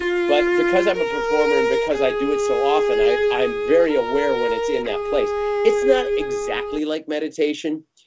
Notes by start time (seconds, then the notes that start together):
0.00 F4
0.94 A#4
1.93 G#4
3.88 A#4
4.86 G#4